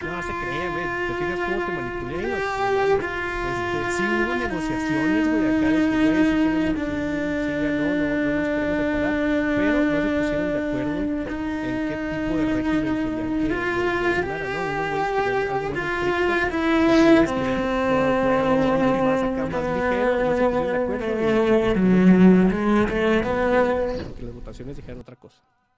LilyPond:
\new Staff \with { instrumentName = "cello" } { \time 4/4 \tempo 4 = 80 f'2. g'4 | f'2 dis'2~ | dis'4 d'2.~ | d'2. dis'4~ |
dis'2 f'4 g'4~ | g'4 f'4 e'4 c'4~ | c'2 b2 | a4 fis4 gis8 a8 b4 | }